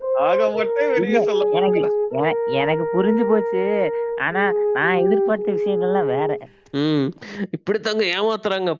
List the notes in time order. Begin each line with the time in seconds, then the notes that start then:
0.00 C5
0.53 A#4
1.06 G#4
2.10 A#4
4.30 G#4
4.79 G4
5.34 G#4